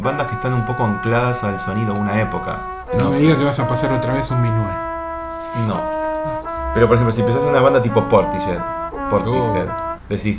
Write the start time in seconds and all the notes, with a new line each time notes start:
0.02 F#4
2.87 B3
3.21 C#4
3.57 D#4
4.28 E4
5.73 D#4
6.44 E4
7.15 B3
7.87 C#4
8.19 D4
8.56 E4
8.94 C#4
9.29 D4
9.66 E4